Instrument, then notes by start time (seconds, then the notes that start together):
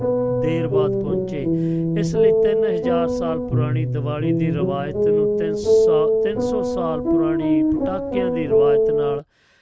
tuba
0.00 B3
0.70 G3
1.08 F#3
1.42 E3
2.13 A3
2.82 B3
3.50 B2
4.21 E3
4.59 F#3
4.93 G#3
5.64 A3
6.35 B3
7.05 E4
7.40 D#4
7.79 C#4
8.11 B3
8.49 A3